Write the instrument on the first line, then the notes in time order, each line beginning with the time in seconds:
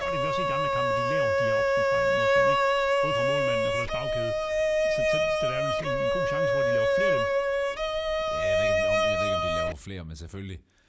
violin
0.00 C#5
3.88 D#5
5.83 C#5
7.76 D#5